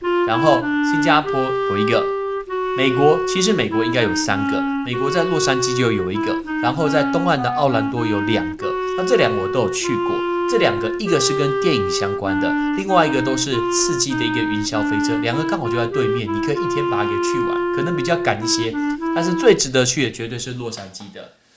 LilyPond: \new Staff \with { instrumentName = "clarinet" } { \time 4/4 \tempo 4 = 98 f'8 e'8 d'4 g'2 | fis'2 e'8 dis'8 cis'4 | fis'2 e'8 dis'8 cis'4 | b8 cis'8 dis'4 fis'2 |
f'2 g'2 | d'4 dis'4 f'4 dis'4 | d'4 e'8 f'8 g'8 e'8 f'4~ | f'2 e'8 d'8 e'4 | }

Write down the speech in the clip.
然后新加坡有一个，美国其实美国应该有三个，美国在洛杉矶就有一个，然后在东岸的奥兰多有两个。那这两个我都有去过，这两个一个是跟电影相关的，另外一个都是刺激的一个云霄飞车，两个刚好就在对面，你可以一天把它给去完，可能比较赶一些，但是最值得去的绝对是洛杉矶的。